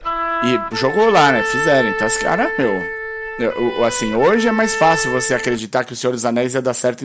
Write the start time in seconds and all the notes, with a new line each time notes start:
0.03 E4
0.71 A4
3.49 B4
4.18 A4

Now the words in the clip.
E jogou lá, né? Fizeram. Então, os caras, meu. Assim, hoje é mais fácil você acreditar que o Senhor dos Anéis ia dar certo